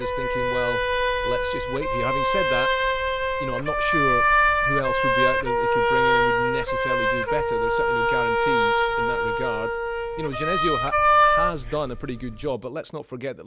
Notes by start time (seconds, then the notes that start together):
0.00 B4
1.80 C5
3.65 D5
4.82 C5
5.44 A#4
6.66 C5
7.26 A#4
10.32 D#5
10.90 D5